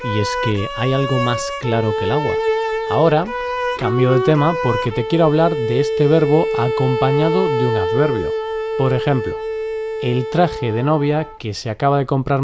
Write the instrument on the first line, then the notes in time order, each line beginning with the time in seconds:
violin
0.00 B4
0.56 C#5
1.62 A4
3.26 B4
3.81 F#4
4.35 B4
4.89 A4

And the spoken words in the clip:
y es que hay algo más claro que el agua. Ahora cambio de tema porque te quiero hablar de este verbo acompañado de un adverbio. Por ejemplo, el traje de novia que se acaba de comprar